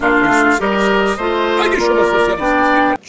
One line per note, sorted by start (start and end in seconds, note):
0.00 0.27 A#3
0.00 0.58 D4
0.00 0.60 F4
0.00 0.60 F5
0.27 0.57 A3
0.58 1.17 G3
0.58 1.17 G4
0.58 1.17 A#4
0.58 1.79 D#5
1.17 1.77 A3
1.17 2.38 F4
1.17 1.76 C5
1.78 2.37 A#3
1.78 2.35 A#4
1.78 2.39 D5
2.35 2.96 B3
2.35 2.96 D4
2.35 2.95 D5
2.35 2.96 G5